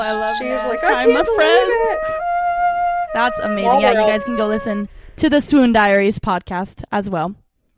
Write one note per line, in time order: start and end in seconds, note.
0.00 0.41 G#5
0.41 1.29 D#5
1.31 1.75 C#5
1.77 2.19 D#5
2.19 3.07 F5
3.07 3.95 D#5
3.99 4.87 C#5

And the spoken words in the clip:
I love She was Naz. like, I Hi, can't my believe it. That's amazing. Small yeah, you guys can go listen to the Swoon Diaries podcast as well.